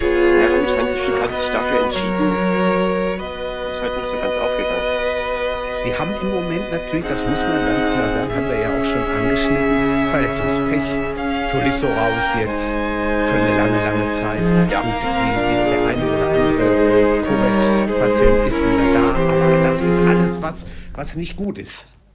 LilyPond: <<
  \new Staff \with { instrumentName = "violin" } { \time 4/4 \tempo 4 = 94 cis''2 dis''4 cis''4~ | cis''4 dis''2.~ | dis''2. fis''4~ | fis''4 e''2.~ |
e''4. f''4 g''4 gis''8~ | gis''2. f''4~ | f''4 dis''4 c''4 cis''4 | c''4 ais'4 c''4 gis'4 | }
  \new Staff \with { instrumentName = "violin" } { \time 4/4 gis'4 fis'4 b'4 ais'4~ | ais'4 b'2.~ | b'2. gis'4~ | gis'1~ |
gis'2~ gis'8 ais'4 c''8~ | c''2~ c''8 gis'8 ais'4~ | ais'8 gis'8 g'4 gis'4 ais'4 | gis'4 e'8 f'8 g'4 f'4 | }
  \new Staff \with { instrumentName = "viola" } { \time 4/4 f'4 fis'2.~ | fis'1~ | fis'2. dis'4~ | dis'4 cis'2.~ |
cis'2.~ cis'8 dis'8~ | dis'2.~ dis'8 c'8 | d'4 dis'2.~ | dis'4 cis'4 c'2 | }
  \new Staff \with { instrumentName = "cello" } { \time 4/4 b4. ais8 b4 fis4~ | fis4 b2.~ | b2. c'4~ | c'4 cis'2 cis4~ |
cis4. cis'4 ais4 gis8~ | gis2~ gis8 f8 ais4 | ais,4 dis4 gis4 g4 | gis4 cis'4 e4 f4 | }
>>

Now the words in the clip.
naja gut, Hansi Flick hat sich dafür entschieden. Es ist halt nicht so ganz aufgegangen. Sie haben im Moment natürlich, das muss man ganz klar sagen, haben wir ja auch schon angeschnitten, Verletzungspech. Tolisso raus jetzt für eine lange, lange Zeit. Ja. Gut, die, die, der eine oder andere äh, Covid-Patient ist wieder da, aber das ist alles, was, was nicht gut ist.